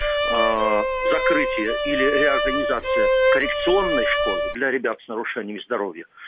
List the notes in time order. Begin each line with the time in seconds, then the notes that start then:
0.00 D5
0.57 C5
1.66 D5
2.83 C5
3.40 D5